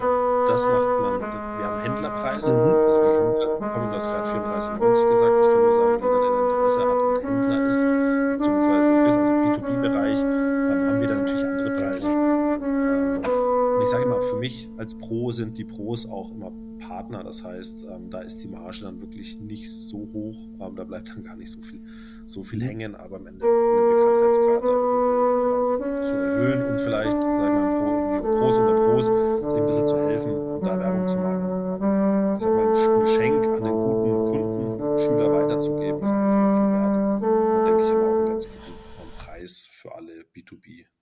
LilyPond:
\new Staff \with { instrumentName = "bassoon" } { \time 4/4 \tempo 4 = 50 b4 gis4 dis4 gis4 | ais4 b4 cis'4 d'4 | cis'2 d'8 cis'8 b4 | a1~ |
a2.~ a8 ais8~ | ais8 b4 cis'4 d'4 a8~ | a8 d4 fis4 g8 a4 | a,4 d4 g4 a4 | }